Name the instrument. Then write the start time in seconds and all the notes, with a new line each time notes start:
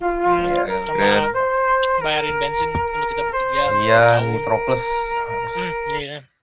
flute
0.00 F4
0.68 A#4
1.34 C5
2.00 A#4
3.32 C5
4.01 A#4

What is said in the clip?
Hmm, Iya, sama Elgren bayarin bensin untuk kita bertiga. untuk Iya. Nitro Plus harus. Hmm, iya.